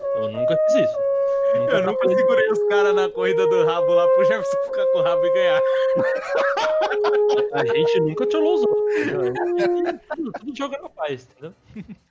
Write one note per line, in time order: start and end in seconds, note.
0.00 0.31 C#5
0.34 0.93 D#5
0.93 1.87 C#5
1.89 2.47 C5
2.47 3.10 G#4
3.14 3.74 A#4
3.74 4.36 C5
4.36 4.68 C#5
4.68 6.24 C5
6.26 6.57 C#5
6.59 6.88 D#5
6.88 7.50 G#4
7.51 8.12 A#4
8.12 9.05 G#4
9.09 9.35 F#4
9.35 9.98 F4